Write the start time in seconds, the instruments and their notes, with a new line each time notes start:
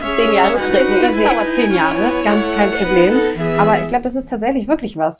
0.00 cello C#4, viola G#4, violin C#5 E5
0.56 cello D#4, viola F#4, violin B4 F#5
1.12 viola E4, cello E4, violin G#5
1.43 cello D#4
1.68 cello C#4, violin C#5
1.96 cello B3
2.24 cello A3, violin F#5
2.81 cello B3, viola D#4, violin B4
3.08 violin A4
3.34 cello E3, viola B3, violin G#4 E5